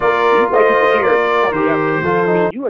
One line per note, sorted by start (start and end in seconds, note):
0.00 0.51 A#3
0.00 1.51 F4
0.00 0.50 A#4
0.00 0.49 D5
0.50 1.01 A3
0.50 1.00 C5
0.50 1.02 D#5
1.00 1.51 A#3
1.00 2.01 A#4
1.00 1.52 D5
1.51 2.01 D#3
1.51 2.04 G4
1.51 2.51 C5
2.01 2.51 F3
2.01 2.26 F4
2.01 2.51 A4
2.26 2.51 D#4